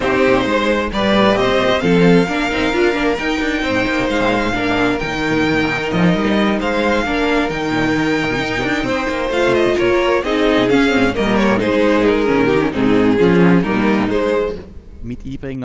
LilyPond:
<<
  \new Staff \with { instrumentName = "violin" } { \time 4/4 \tempo 4 = 132 c''2 d''4 dis''4 | f''2. g''4~ | g''4 f''2 g''4~ | g''4 dis''4. f''4.~ |
f''8 g''2.~ g''8~ | g''8 f''8 dis''8 cis''4 dis''4 f''8~ | f''8 dis''8 cis''8 c''4 ais'4. | gis'2 ais'4 c''4 | }
  \new Staff \with { instrumentName = "violin" } { \time 4/4 g'4 c''4 b'4 c''4 | a'4 ais'2. | c''2 ais'2~ | ais'2~ ais'8 c''4 ais'8~ |
ais'2.~ ais'8 c''8~ | c''4. ais'4 gis'4.~ | gis'8 ais'4 gis'2 g'8 | dis'4 f'4 dis'2 | }
  \new Staff \with { instrumentName = "viola" } { \time 4/4 dis'2 g'2 | c'4 d'8 dis'8 f'8 d'8 dis'4~ | dis'2 d'4 dis'4~ | dis'2.~ dis'8 d'8~ |
d'8 dis'2.~ dis'8~ | dis'8 f'2 dis'4 cis'8 | c'8 ais4 dis'4. cis'8 dis'16 cis'16 | c'4 cis'4 ais4 gis4 | }
  \new Staff \with { instrumentName = "cello" } { \time 4/4 c'4 gis4 g4 c'4 | f4 ais8 c'8 d'8 ais8 dis'8 d'8 | c'8 ais8 gis4 ais4 dis4~ | dis4 f8 g4 gis4 ais8~ |
ais8 dis2 dis'8 d'8 c'8 | ais8 a4 ais4 c'4 cis'8~ | cis'8 g4 gis4. dis4 | gis,4 f4 g4 gis4 | }
>>